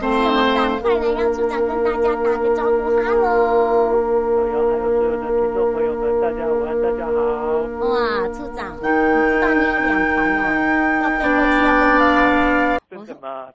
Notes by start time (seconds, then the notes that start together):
0.00 A3 C4 C5 F5
0.79 A#3 D4 A#4
8.80 D#3 D#4 G5
10.41 D#4
11.21 B3 D4 D5
11.99 F5